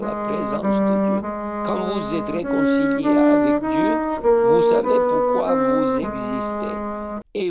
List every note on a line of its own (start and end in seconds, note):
0.00 0.60 G#3
0.61 1.21 G3
1.21 2.41 G#3
2.41 3.01 C#4
3.02 3.61 D4
3.61 4.21 D#4
4.22 4.82 A#3
4.82 5.42 B3
5.45 6.01 C4
6.01 7.21 G#3